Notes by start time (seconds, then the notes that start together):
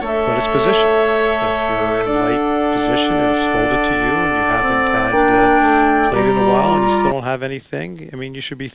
0.00 A3 A4 C#5 E5
2.05 D4 D5 F#5
4.60 C4
5.10 A#3 D4 G5
5.60 A3
6.10 G3 G4 A#5
6.63 F4